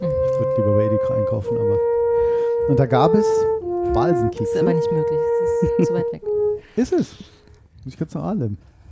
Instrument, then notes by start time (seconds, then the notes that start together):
horn
0.00 C5
1.44 A#4
2.88 A4
3.61 F4
4.35 A#4
6.22 G#4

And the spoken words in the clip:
Ich würde lieber bei Edeka einkaufen, aber. Und da gab es Das Balsenkekse. ist aber nicht möglich. Es ist zu weit weg. Ist es? Ich ganz nach Ahlem.